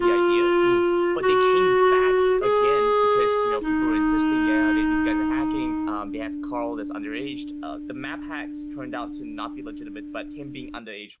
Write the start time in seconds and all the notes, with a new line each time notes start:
0.00 F4
1.20 F#4
2.39 G#4
3.60 D#4
5.98 D4